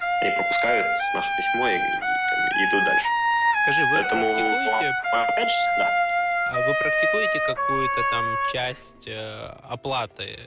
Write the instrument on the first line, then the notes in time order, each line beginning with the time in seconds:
trumpet
0.00 F5
0.99 G5
2.01 F#5
2.51 G#5
3.03 A#5
3.54 G#5
4.02 F#5
5.03 F5
6.53 D#5
7.56 C#5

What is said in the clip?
они пропускают наше письмо и, и, там, и идут дальше. Скажи, вы Поэтому, практикуете... Опять же, да. А вы практикуете какую-то там часть э, оплаты